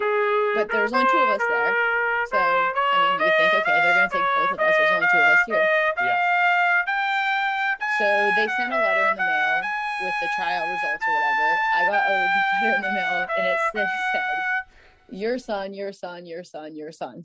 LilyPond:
\new Staff \with { instrumentName = "trumpet" } { \time 4/4 \tempo 4 = 131 gis'4. ais'8 c''4 ais'4~ | ais'4 c''4 cis''4 dis''4 | f''4 cis''4 dis''4 f''4 | dis''4 f''2 g''4~ |
g''4 gis''4. fis''8 e''4 | fis''4 gis''2. | a''2 g''2 | fis''4 e''4 fis''2 | }